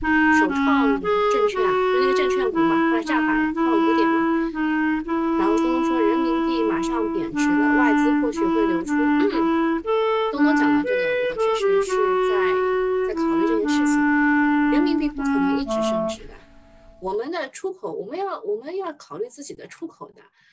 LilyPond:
\new Staff \with { instrumentName = "clarinet" } { \time 4/4 \tempo 4 = 119 dis'4 cis'4 gis'4 fis'4~ | fis'4 e'4 dis'4 e'4~ | e'4 dis'4 e'2~ | e'2~ e'8 d'4.~ |
d'8 e'4 d'4 e'4 a'8~ | a'8 d'4 b'4 a'8 g'8 fis'8~ | fis'2 e'4 d'4~ | d'2 cis'4 a4 | }